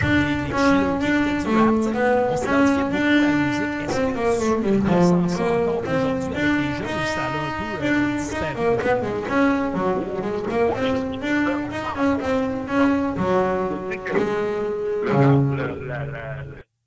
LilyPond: \new Staff \with { instrumentName = "double bass" } { \time 4/4 \tempo 4 = 123 d'4 cis'4 d'4 a4 | b4 cis'4 d'2 | c'8 ais8 a8 g8 f4 ais4 | c'4 d'4 dis'2 |
d'4 dis'8 ais8 b8 gis8 cis'4 | fis4 gis8 ais8 c'4 d'4 | dis'8 cis'8 c'4 cis'4 fis4~ | fis4 gis2 cis4 | }